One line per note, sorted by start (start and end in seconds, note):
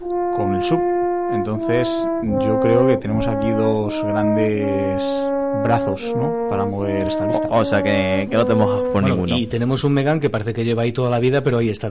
0.00 1.50 F4
1.52 2.26 E4
2.26 3.01 C4
3.02 3.77 C#4
3.80 4.52 D#4
4.52 5.99 C#4
5.99 6.74 A#3
6.78 7.53 D#4
7.53 8.27 C#4
8.27 9.02 B3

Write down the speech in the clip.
con el sub. Entonces, yo creo que tenemos aquí dos grandes brazos, ¿no? Para mover esta lista. O, o sea que, que no te mojas por Bueno, ninguno. Y tenemos un Megan que parece que lleva ahí toda la vida, pero ahí está